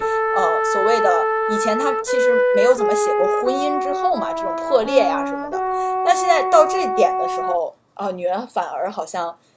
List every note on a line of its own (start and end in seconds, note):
0.00 2.05 A4
2.06 2.75 B4
2.77 3.45 G#4
3.45 4.12 F#4
4.12 4.81 E4
4.84 5.51 C#4
5.51 7.57 F#4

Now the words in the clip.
呃所谓的以前他其实没有怎么写过婚姻之后嘛，这种破裂呀、什么的。但现在到这点的时候啊、女人反而好像